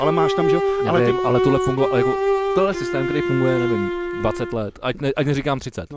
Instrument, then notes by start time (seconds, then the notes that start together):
violin
0.00 G4
0.90 F#4
1.77 G4
2.73 F4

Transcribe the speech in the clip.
Ale máš tam, že jo? Ale ty- ale tohle funguje, ale jako tohle je systém, který funguje, nevím, 20 let, ať, ne, ať neříkám 30, No.